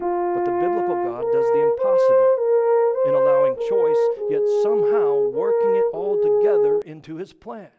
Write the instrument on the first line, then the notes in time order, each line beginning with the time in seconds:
horn
0.00 F4
1.18 A#4
1.78 C5
2.37 A#4
2.94 C5
3.56 A#4
4.17 G#4
5.33 A#4
5.94 G#4